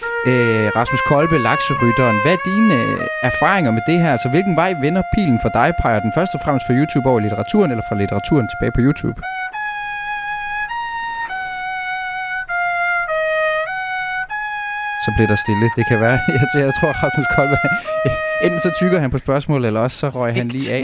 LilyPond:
\new Staff \with { instrumentName = "trumpet" } { \time 4/4 \tempo 4 = 101 ais'4. c''8 cis''4 c''4 | cis''4 dis''4 f''2~ | f''1~ | f''2.~ f''8 fis''8 |
gis''2 ais''4 fis''4~ | fis''4 f''4 dis''4 fis''4 | gis''2 ais''8 gis''8 fis''4 | gis''8 fis''8 f''4 dis''2 | }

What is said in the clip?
Øh, Rasmus Kolbe, lakserytteren, hvad er dine øh, erfaringer med det her? Altså, hvilken vej vender pilen for dig? Peger den først og fremmest fra YouTube over litteraturen, eller fra litteraturen tilbage på YouTube? Så blev der stille. Det kan være, jeg, jeg tror, Rasmus Koldberg, enten så tykker han på spørgsmål, eller også så røg han lige af.